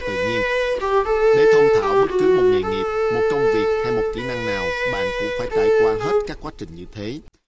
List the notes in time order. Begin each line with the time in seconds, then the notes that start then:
0.00 B4
0.80 G4
1.05 A4
1.81 G4
2.09 F#4
2.62 A4
4.18 B4
5.50 A4
5.99 G#4